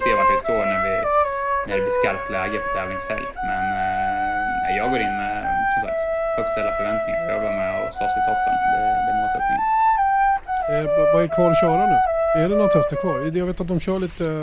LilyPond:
\new Staff \with { instrumentName = "flute" } { \time 4/4 \tempo 4 = 144 c''4 e''4. d''8 cis''4 | b'4 cis''2. | fis''1~ | fis''4 g''4 e''2~ |
e''2. fis''4~ | fis''2~ fis''8 g''8 a''4 | g''4 fis''8 e''8 d''4 e''4 | fis''4 e''4 d''4 cis''4 | }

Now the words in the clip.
se vart vi står när, vi, när det blir skarpt läge på tävlingshelg. Men eh, jag går in med som sagt högt ställda förväntningar. Jag vill vara med och slåss i toppen. Det, det är målsättningen. Eh, vad är kvar att köra nu? Är det några tester kvar? Jag vet att de kör lite